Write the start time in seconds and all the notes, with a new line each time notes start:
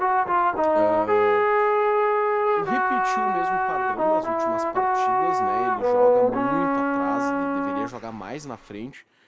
0.00 F#4
0.27 F4
0.56 D#4
1.07 G#4
2.66 F#4
3.97 D#4
4.23 E4
4.75 F#4
5.79 B3
6.33 C#4